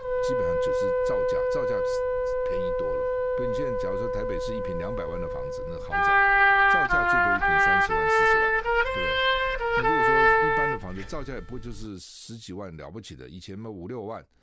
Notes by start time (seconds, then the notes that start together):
0.00 B4
5.90 G4
6.89 F4
7.39 G4
7.88 A4
8.64 A#4
8.84 C5
9.59 A#4
9.82 A4